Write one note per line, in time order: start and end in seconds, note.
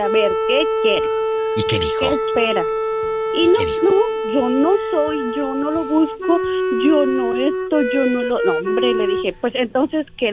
0.00 6.19 A4
6.19 7.70 F#4
7.70 8.32 B4
8.34 8.63 A#4
8.63 9.24 F#4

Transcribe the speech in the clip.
a ver, ¿qué quieres? ¿Y qué dijo? ¿Qué espera? Y no, no, yo no soy, yo no lo busco, yo no esto, yo no lo... No, hombre, le dije, pues entonces, que